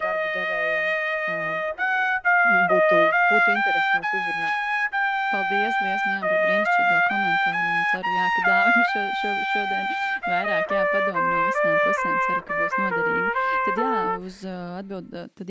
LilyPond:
\new Staff \with { instrumentName = "trumpet" } { \time 4/4 \tempo 4 = 135 dis''1 | fis''4 f''4 dis''4 f''4 | g''4 gis''2 g''4~ | g''2 dis''4 f''4 |
g''4 gis''4 ais''4 f''4 | g''2. f''8 dis''8 | d''4 c''4 d''4 c''4 | d''8 c''8 ais'4 c''4 a'4 | }